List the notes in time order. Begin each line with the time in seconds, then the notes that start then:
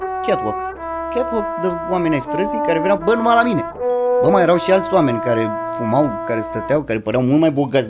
0.00 F#4
0.76 E4
2.25 D4
3.00 E4
3.75 B3
4.50 E4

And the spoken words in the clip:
catwalk. Catwalk de oameni ai străzii care veneau, bă, numai la mine. Bă, mai erau și alți oameni care fumau, care stăteau, care păreau mult mai bogați